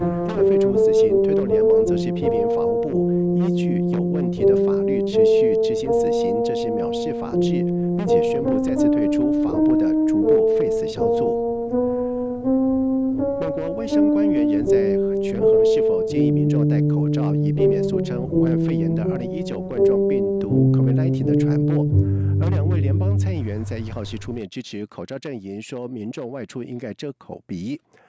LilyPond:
\new Staff \with { instrumentName = "tuba" } { \time 4/4 \tempo 4 = 82 f8 g8 a8 g8 a8 f8 ais4 | f2 g4 a4 | ais2 f4 ais8 c'8 | d'4 dis'4 a4 ais4 |
b4 c'4 cis'4 d'4 | g4 a4 d2 | g8 fis8 e4 fis4 g4 | c4 d4 g,2 | }